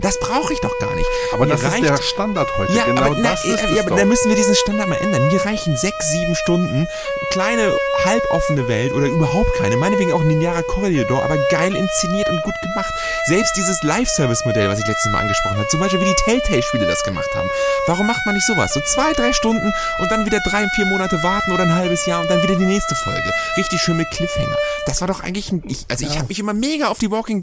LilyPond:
\new Staff \with { instrumentName = "violin" } { \time 4/4 \tempo 4 = 77 b'2. cis''4 | dis''4 b'4 cis''4 dis''4~ | dis''4 cis''2 b'4~ | b'2 cis''4 dis''4 |
e''2 dis''4 e''4 | cis''4 d''4 cis''4 fis''4 | d''4 e''4 fis''4 e''4 | d''4 e''2 d''4 | }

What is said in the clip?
Das brauche ich doch gar nicht. Aber Mir das reicht, ist der Standard heute. Ja, genau aber, das na, ist ja, es aber doch. dann müssen wir diesen Standard mal ändern. Mir reichen sechs, sieben Stunden, kleine, halboffene Welt oder überhaupt keine. Meinetwegen auch Ninjara Corridor, aber geil inszeniert und gut gemacht. Selbst dieses Live-Service-Modell, was ich letztes Mal angesprochen habe, zum Beispiel wie die Telltale-Spiele das gemacht haben. Warum macht man nicht sowas? So zwei, drei Stunden und dann wieder drei, vier Monate warten oder ein halbes Jahr und dann wieder die nächste Folge. Richtig schön mit Cliffhanger. Das war doch eigentlich ein, ich, also ich habe mich immer mega auf die Walking